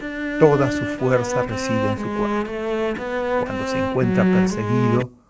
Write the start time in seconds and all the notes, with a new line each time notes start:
0.00 D4
0.98 B3
1.49 C4
1.97 G#3
2.45 A3
2.97 B3
3.46 C4
4.01 F#3
4.50 G#3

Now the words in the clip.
Toda su fuerza reside en su cuerno. Cuando se encuentra perseguido,